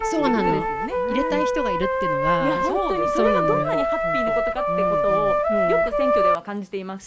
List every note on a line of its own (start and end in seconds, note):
0.00 0.89 A4
0.89 1.80 B4
1.80 2.71 C5
2.74 3.64 D5
3.64 4.55 E5
4.55 5.43 D5
5.43 5.89 E5
5.91 6.35 D5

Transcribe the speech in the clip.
そうなの。ね。入れたい人がいるっていうのいやが本当にそれがどんなにハッピーなことかってことをよく選挙では感じています。